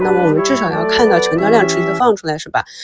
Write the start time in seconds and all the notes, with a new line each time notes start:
0.00 G3 D4 G4 B4
0.36 E4 C#5
0.67 F#3 A3 A4 D5
1.03 B3
1.35 E3 C#4 G4 E5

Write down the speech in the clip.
那么我们至少要看到成交量持续的放出来，是吧？